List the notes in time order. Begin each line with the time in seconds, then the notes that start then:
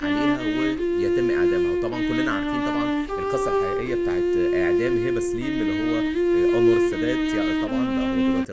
0.01 D4
0.38 D#4
0.77 F4
1.92 D#4
2.29 D4
3.08 G4
3.87 F4
5.41 D#4
6.14 F4
6.91 D#4
7.67 C4